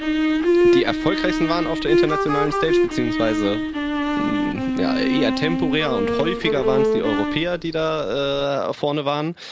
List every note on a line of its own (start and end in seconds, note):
0.00 0.41 D#4
0.43 0.83 F4
0.83 1.87 D#4
1.87 2.07 F4
2.08 2.28 G4
2.28 2.49 G#4
2.51 2.67 G4
2.67 2.88 F4
2.89 3.72 D#4
3.73 4.55 D4
4.55 5.78 C4
5.78 6.40 A#3
6.43 6.54 A3
6.54 6.61 G3
6.61 7.03 A3
7.03 7.44 D4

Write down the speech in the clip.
die erfolgreichsten waren auf der internationalen Stage, beziehungsweise mm, ja, eher temporär und häufiger waren es die Europäer, die da äh, vorne waren.